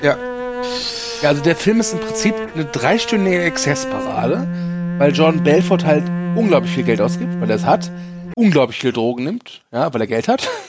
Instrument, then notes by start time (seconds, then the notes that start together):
cello
0.00 B3
0.81 A#3
1.65 A3
2.48 A#3
3.33 C4
4.15 F3